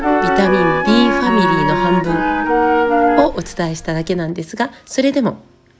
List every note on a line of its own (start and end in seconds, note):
0.00 0.23 D4
0.00 0.84 F#4
0.00 0.41 A4
0.00 0.41 F#5
0.23 0.43 C#4
0.41 0.82 B3
0.41 0.84 D5
0.41 1.23 G#5
0.82 1.23 C#4
0.82 1.24 F4
0.82 2.04 C#5
1.24 2.05 F#3
1.24 1.65 F#4
1.24 2.05 A#5
1.67 2.05 F4
2.04 2.46 G#3
2.04 2.86 D#4
2.04 2.43 B4
2.04 2.47 G#5
2.43 3.27 A#3
2.43 3.05 A#4
2.43 2.88 F#5
2.86 3.27 D4
2.86 3.29 F5
3.06 3.27 G#4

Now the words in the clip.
ビタミン B ファミリーの半分 をお伝えしただけなんですがそれでも